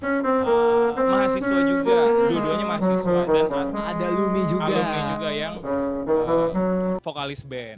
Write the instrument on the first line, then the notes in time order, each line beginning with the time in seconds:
bassoon
0.02 C#4
0.23 C4
0.45 A#3
0.95 C4
1.40 C#4
1.84 A#3
2.33 G#3
2.79 F#3
3.04 F3
3.26 D#3
3.49 C#3
3.72 G#3
5.62 C#3
6.06 D#3
6.25 E3
6.53 F#3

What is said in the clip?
uh, mahasiswa juga, dua-duanya mahasiswa dan Ada Lumi juga. alumni juga yang uh, vokalis band.